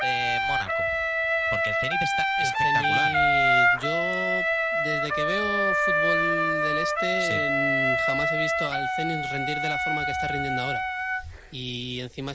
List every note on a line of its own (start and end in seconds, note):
0.00 0.63 G5
0.67 1.91 E5
1.91 2.54 G5
2.54 2.83 A5
2.83 3.13 G5
3.13 3.76 F5
3.82 5.08 E5
5.09 6.95 D5
6.95 8.69 E5
8.71 11.24 F#5